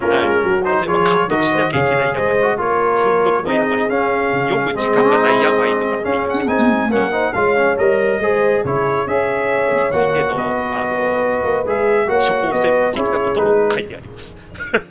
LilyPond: <<
  \new Staff \with { instrumentName = "trumpet" } { \time 4/4 \tempo 4 = 139 ais'4. c''8 cis''4 dis''4 | f''4 dis''4 cis''2 | dis''4 f''2 dis''4~ | dis''2 f''8 fis''8 gis''4 |
fis''4 f''4 dis''2 | cis''4 e''2 fis''4 | dis''2. e''4 | fis''4 dis''4 cis''4 b'4 | }
  \new Staff \with { instrumentName = "horn" } { \time 4/4 f'4 fis'4 gis'4 ais'8 c''8 | cis''4 c''4 ais'2 | gis'1~ | gis'1 |
ais'8 c''8 cis''2 c''4 | gis'4 cis''2. | b'1 | cis''4 b'4 gis'2 | }
  \new Staff \with { instrumentName = "trombone" } { \time 4/4 cis'4. dis'8 f'4 fis'4 | gis'4. fis'8 f'2 | dis'4 cis'2 c'4~ | c'2 cis'4 dis'4 |
cis'8 dis'8 f'8 cis'8 ais'4 gis'4 | e'4 gis'2 fis'4~ | fis'2. gis'4 | fis'2 e'4 dis'4 | }
  \new Staff \with { instrumentName = "tuba" } { \time 4/4 ais8 gis8 fis4 f4 dis4 | cis4 gis4 ais2 | c'4 cis'4 cis4 gis4~ | gis2 cis'4 c'4 |
ais4 gis4 g4 gis4 | cis4 cis'2 ais4 | b2~ b8 ais8 gis4 | ais4 b4 cis'4 gis4 | }
>>